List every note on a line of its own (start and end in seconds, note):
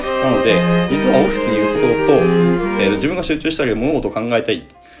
0.00 0.47 C4
0.00 0.45 G4
0.00 0.88 C5
0.00 1.29 D#5
0.47 0.88 F3
0.47 0.89 G#4
0.88 1.31 G3
0.88 2.07 D#4
0.88 1.52 A#4
1.31 1.74 G#3
1.31 1.75 C5
1.56 1.98 G#4
1.75 2.17 D#3
1.75 2.15 A#4
1.98 2.38 G4
2.08 2.19 C#4
2.15 2.60 F3
2.15 2.57 C4
2.15 2.58 G#4
2.38 2.81 F4
2.57 3.03 G3
2.57 3.00 A#3
2.64 3.07 A#4
2.83 3.04 D#4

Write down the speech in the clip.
なので、実はオフィスにいることと、えーと自分が集中したり物事を考えたい、